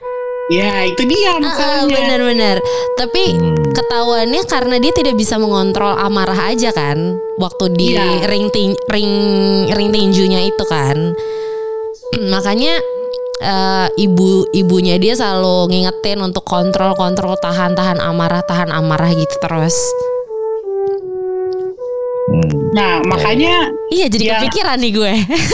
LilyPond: \new Staff \with { instrumentName = "horn" } { \time 4/4 \tempo 4 = 80 b'2 cis''4 b'4 | ais'2 b'4 a'4~ | a'2 b'2 | a'1 |
b'2 a'2~ | a'2 d''2~ | d''4 cis''4 b'4 a'8 g'8 | fis'4 b'4 a'2 | }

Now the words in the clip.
ya itu dia Ah, masalahnya. Bener-bener. Tapi Hmm. ketahuannya karena dia tidak bisa mengontrol amarah aja kan. Waktu di Iya. ring tin- ring ring tinjunya itu kan. Makanya eh, ibu ibunya dia selalu ngingetin untuk kontrol kontrol tahan tahan amarah tahan amarah gitu terus. Hmm. Nah, makanya Iya jadi Ya. kepikiran nih gue.